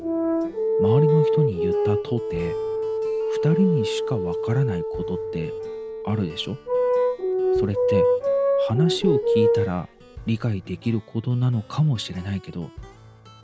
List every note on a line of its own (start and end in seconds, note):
0.00 0.51 E4
0.53 1.54 A4
1.54 2.04 G#4
2.04 6.66 A4
6.66 7.17 B4
7.18 7.70 F#4
7.73 8.20 B4
8.20 8.72 C#5
8.74 8.99 F#4
9.02 9.22 G#4
9.22 9.73 A#4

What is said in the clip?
周りの人に言ったとて、二人にしかわからないことってあるでしょ？それって話を聞いたら理解できることなのかもしれないけど、